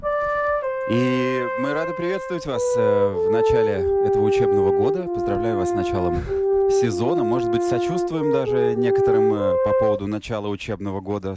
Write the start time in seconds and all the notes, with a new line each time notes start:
0.02 D5
0.62 C5
2.51 B4
3.12 A4
3.73 G4
4.97 F4
6.26 G4
6.88 F4
8.13 A#4
8.43 G#4
8.74 G4
9.36 C5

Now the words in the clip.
И мы рады приветствовать вас э, в начале этого учебного года. Поздравляю вас с началом сезона. Может быть, сочувствуем даже некоторым по поводу начала учебного года.